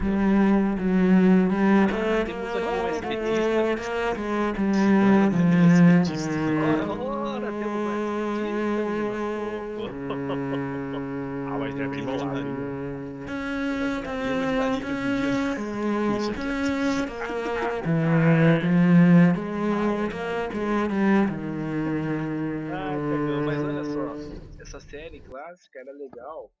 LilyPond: \new Staff \with { instrumentName = "cello" } { \time 4/4 \tempo 4 = 79 g4 fis4 g8 a8 ais4 | a4 ais8 gis8 g4 f4 | dis4 gis2.~ | gis4 cis2.~ |
cis4. cis'4 c'4 cis'8~ | cis'8 gis4 cis'4 ais4 e8~ | e8 f4 gis4 ais8 gis8 g8 | dis2 d2 | }